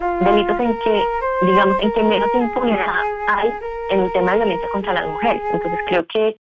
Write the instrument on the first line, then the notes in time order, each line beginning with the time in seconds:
flute
0.00 F4
0.63 A#4
1.21 C5
1.82 A#4
2.40 G#4
3.61 A#4
4.81 G#4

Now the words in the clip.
delitos en que, digamos, en que menos impunidad hay en el tema de violencia contra las mujeres. Entonces creo que